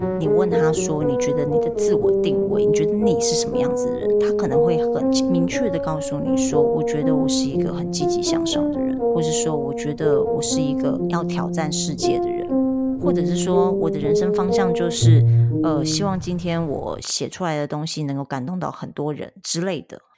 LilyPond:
\new Staff \with { instrumentName = "tuba" } { \time 4/4 \tempo 4 = 120 fis8 gis8 ais8 fis8 b4 ais8 gis8 | g4 gis4 ais4 b4 | gis4 ais4 c'4 cis'4~ | cis'8 c'8 ais4 c'4 f4 |
f'8 e'8 d'8 c'8 ais2 | a8 ais8 c'4 f2 | f'4 c'4 f4 g4 | gis4 ais4 ais,4 dis4 | }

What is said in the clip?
你问他说：“你觉得你的自我定位，你觉得你是什么样子的人？”他可能会很明确的告诉你说：“我觉得我是一个很积极向上的人，或是说，我觉得我是一个要挑战世界的人，或者是说，我的人生方向就是，呃，希望今天我写出来的东西能够感动到很多人之类的。”